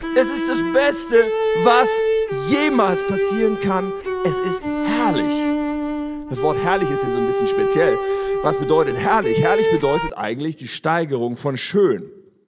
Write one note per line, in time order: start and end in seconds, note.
0.01 1.12 E4
1.12 2.28 A4
2.28 4.01 G4
4.04 4.61 F#4
4.61 6.34 D4
6.34 9.22 G4
9.22 9.79 A4
9.81 10.10 A#4